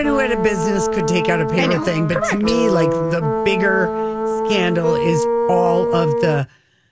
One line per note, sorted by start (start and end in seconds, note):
0.02 1.60 A3
1.60 2.40 G#3
2.41 3.19 E3
3.19 4.79 A3
4.81 6.40 A#3